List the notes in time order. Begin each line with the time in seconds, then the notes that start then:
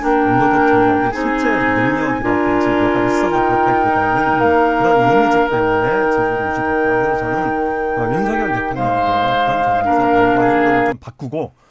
0.00 A#3 D4 A#4 G5
1.09 C4 D#4 G#4 G#5
2.21 D4 F4 A#4
3.31 D#4 G5
3.86 D#4
4.37 A#3 F5
4.96 D4
5.48 D#3 D#4 G5
8.22 G4
8.74 G#3 C5 F5
9.83 A#3 D4 A#4
10.40 G#4